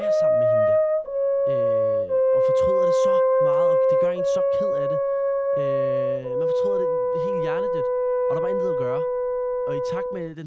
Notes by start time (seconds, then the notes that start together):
0.00 D#5
1.04 C#5
2.08 C5
4.15 C#5
6.23 B4